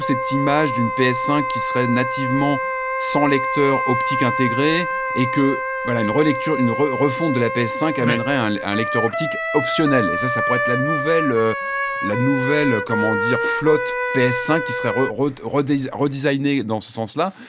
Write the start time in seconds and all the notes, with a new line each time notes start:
0.00 C5
8.71 D5
9.12 E5
9.85 D5
11.35 C#5
12.11 B4
12.88 A#4
13.64 B4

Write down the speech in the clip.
cette image d'une PS5 qui serait nativement sans lecteur optique intégré et que voilà une relecture, une re- refonte de la PS5 amènerait un, un lecteur optique optionnel. Et ça, ça pourrait être la nouvelle, euh, la nouvelle, comment dire, flotte PS5 qui serait re- re- redés- redesignée dans ce sens-là.